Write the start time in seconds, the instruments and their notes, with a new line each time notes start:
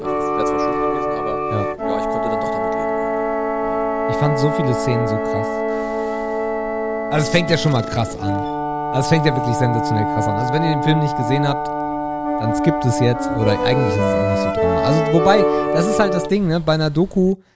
0.00 bassoon D3, saxophone F#4, violin A4, flute D5
1.75 bassoon A3, saxophone C#4, flute E5
8.14 bassoon D3, saxophone D4, flute F#5
12.22 bassoon D4
13.12 bassoon C#4
13.39 bassoon B3, violin B4
13.69 bassoon A3
13.95 bassoon G3, flute E5
14.54 bassoon A3, saxophone C#4, violin A4
15.13 bassoon D3, saxophone F#4, flute D5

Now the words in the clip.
Also es wäre zwar schön gewesen, aber Ja. ja, ich konnte dann doch damit leben irgendwie. Ähm, Ich fand so viele Szenen so krass. Also es fängt ja schon mal krass an. Also es fängt ja wirklich sensationell krass an. Also wenn ihr den Film nicht gesehen habt, dann skippt es jetzt oder eigentlich ist es auch nicht so dramatisch. Also wobei, das ist halt das Ding, ne? Bei einer Doku